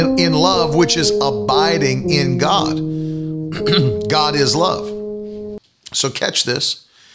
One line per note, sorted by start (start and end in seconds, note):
0.00 0.51 C4
0.52 0.99 A#3
0.99 1.49 G#3
1.49 2.00 G3
2.02 2.52 F3
2.52 3.54 D#3
3.57 5.58 G#3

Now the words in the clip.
in love, which is abiding in God. God is love. So catch this.